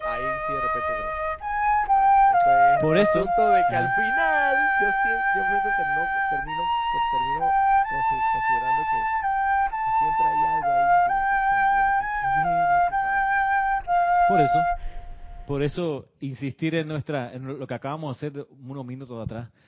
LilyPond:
\new Staff \with { instrumentName = "flute" } { \time 4/4 \tempo 4 = 130 dis''2. gis''4 | g''4 f''4 dis''4 f''4 | g''1~ | g''2 ais''2 |
g''4 a''2. | g''4 a''2 f''4 | g''2 gis''8 g''8 f''4 | g''2 f''2 | }